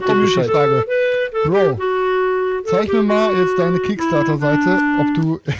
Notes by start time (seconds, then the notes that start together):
0.00 F#4
0.45 A4
0.87 B4
1.32 A4
1.51 G4
1.77 F#4
2.63 A4
2.86 G4
3.05 F#4
3.95 E4
4.37 D4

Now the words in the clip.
Community-Frage. Bro, zeig mir mal jetzt deine Kickstarter-Seite, ob du